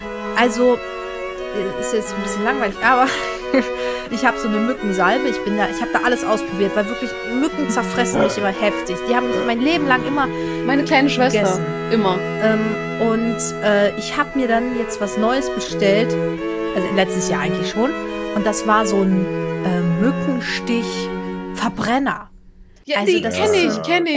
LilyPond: <<
  \new Staff \with { instrumentName = "violin" } { \time 4/4 \tempo 4 = 88 e''2 dis''4 e''4 | fis''8 e''8 dis''4 e''4 fis''4 | gis''2 fis''4 e''4 | dis''8 cis''8 dis''4 b'2 |
e''1~ | e''2 dis''4 b'4 | cis''4 dis''4 e''8 dis''8 cis''4 | b'4 cis''4 ais'2 | }
  \new Staff \with { instrumentName = "violin" } { \time 4/4 b'4 cis''4. b'4. | cis''4 b'4 cis''4 b'4~ | b'4 cis''2 ais'4 | b'8 ais'8 b'4 fis'4 gis'4~ |
gis'1~ | gis'4 b'2 gis'4 | a'2 b'4. a'8 | gis'2 fis'2 | }
  \new Staff \with { instrumentName = "viola" } { \time 4/4 gis'4 fis'2 gis'4 | fis'2 gis'4 fis'4 | e'2 fis'2~ | fis'8 e'8 fis'4 dis'4 e'4 |
b1~ | b4 gis'4 fis'4 e'4~ | e'4 fis'4 e'2~ | e'4 cis'2. | }
  \new Staff \with { instrumentName = "cello" } { \time 4/4 gis4 ais4 b4 g8 gis8 | ais4 b4 cis'4 dis'4 | e'8 dis'8 cis'8 b8 ais4 fis4 | b2 b,4 e4~ |
e1~ | e4 gis8 a8 b4 e4 | a8 gis8 fis4 gis4 a4 | e4 f4 fis2 | }
>>